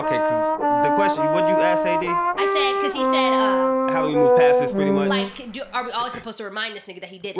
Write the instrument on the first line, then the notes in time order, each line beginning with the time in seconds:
trombone
0.00 D#4
0.61 D4
1.16 D#4
2.06 F4
2.36 G4
2.95 C4
4.11 B3
4.70 G3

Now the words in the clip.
Okay, because the question. What you ask, Ad? I said because he said, um, How do we move past this? Pretty much. like, do, are we always supposed to remind this nigga that he did it?